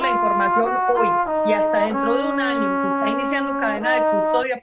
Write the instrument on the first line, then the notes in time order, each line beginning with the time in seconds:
trombone
0.00 F4
0.64 F#4
0.96 F4
1.26 D#4
1.90 C#4
3.80 D#4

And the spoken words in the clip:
la información hoy y hasta dentro de un año se está iniciando cadena de custodia,